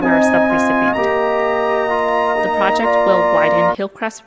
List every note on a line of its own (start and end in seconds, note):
0.00 0.94 C4
0.00 0.48 D#4
0.00 2.83 D#5
0.00 0.93 G#5
0.48 0.95 F4
0.93 3.75 A#3
0.93 1.89 G4
0.93 3.74 A#5
1.89 2.36 F4
2.37 2.82 D#4
2.82 3.75 F4
2.82 3.75 D5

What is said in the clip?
we are a subrecipient to. The project will widen Hillcrest